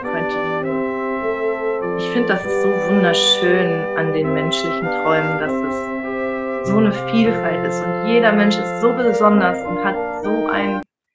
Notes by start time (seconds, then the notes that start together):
0.00 B3 D4 G4 D5
0.60 C4 E5
1.21 A3 A4
1.81 F3 D5
2.41 G3 B3 G4
4.20 C4 E5
4.82 B3 D4 F5
5.43 C4 E5
6.02 G4 C5
6.64 C3
6.94 F5
7.24 F3 A4
9.01 A#3 A#4 D5
9.32 C4 D#5
9.61 D4 F4 A#4
9.93 A#3 D4
10.22 D#4 G5
10.51 D4 F4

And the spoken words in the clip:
verdienen ich finde, das ist so wunderschön an den menschlichen Träumen, dass es so eine Vielfalt ist und jeder Mensch ist so besonders und hat so ein